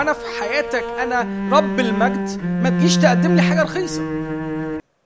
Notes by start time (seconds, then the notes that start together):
0.00 A#3
1.18 G3
2.41 F3
3.62 D#3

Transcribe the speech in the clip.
أنا في حياتك أنا رب المجد ما تجيش تقدم لي حاجة رخيصة.